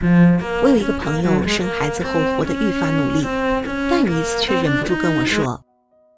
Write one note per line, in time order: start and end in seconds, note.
0.01 0.39 F3
0.39 0.80 A#3
0.81 1.01 C#4
1.03 1.23 A#3
1.23 1.43 F#3
1.44 1.60 G#3
1.60 2.01 A#3
2.03 2.44 C4
2.44 3.23 C#4
3.23 3.64 C4
3.65 4.06 C#4
4.07 4.47 A#3
4.47 4.65 C4
4.65 4.86 D4
4.88 5.29 D#4
5.30 5.46 G#3